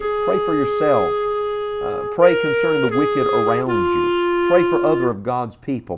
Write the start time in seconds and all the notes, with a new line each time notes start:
0.00 G#4
2.19 A#4
2.90 G#4
3.66 F4